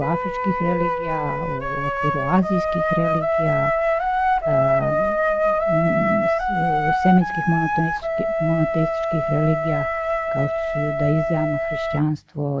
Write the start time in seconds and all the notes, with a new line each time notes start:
0.00 B4
1.60 C#5
2.41 D#5
3.20 E5
3.99 F#5
4.41 E5
4.80 D#5
5.59 E5
6.39 F#5
7.20 G#5
8.01 E5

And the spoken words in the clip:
afričkih religija, u okviru azijskih religija, semitskih monoteističkih religija kao što su judaizam, hrišćanstvo,